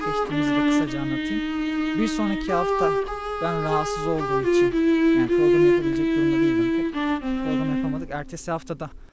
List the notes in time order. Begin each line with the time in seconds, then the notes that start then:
0.00 G#4
0.31 D4
0.87 D#4
2.47 G4
3.07 G#4
4.19 G4
4.43 F4
4.72 E4
5.29 F4
5.81 E4
6.93 D4
7.21 C4